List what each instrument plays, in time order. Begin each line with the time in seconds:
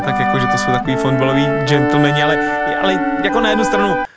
0.00 bassoon G3, clarinet B3, oboe D5, flute F#5
0.83 bassoon A3, clarinet C#4, oboe A4, flute E5
1.62 bassoon D3, clarinet D4, flute F#5
2.44 bassoon D4
2.87 bassoon C#4
3.27 bassoon B3, oboe B4, flute G5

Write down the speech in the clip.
tak jako, že to jsou takový fotbaloví gentlemani, ale, ale jako na jednu stranu